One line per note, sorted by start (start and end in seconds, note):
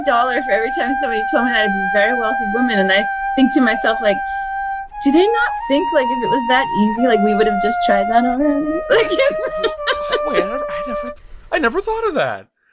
0.00 4.88 G5
4.91 5.59 G#5
5.59 6.97 A#5
6.97 8.36 F5
8.38 9.76 D#5
9.76 11.16 D5